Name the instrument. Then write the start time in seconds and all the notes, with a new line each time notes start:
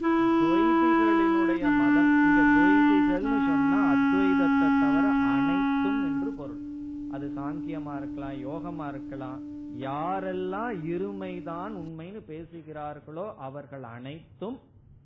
clarinet
0.00 E4
1.60 D4
3.20 C#4
6.35 D4